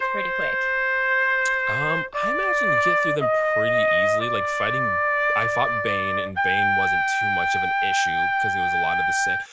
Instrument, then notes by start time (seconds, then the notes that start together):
trumpet
0.00 C5
2.13 D5
3.20 D#5
4.20 D5
6.35 G5